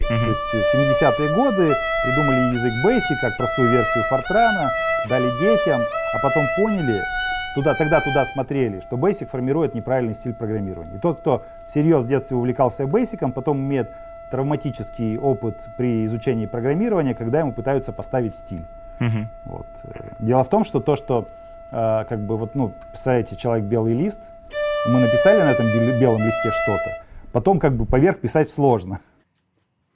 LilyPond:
\new Staff \with { instrumentName = "violin" } { \time 4/4 \tempo 4 = 71 d''2 e''4 fis''4 | e''4 fis''8 e''8 d''4 e''4 | fis''4 g''4 e''2~ | e''1~ |
e''1~ | e''1~ | e''1~ | e''4 d''2 e''4 | }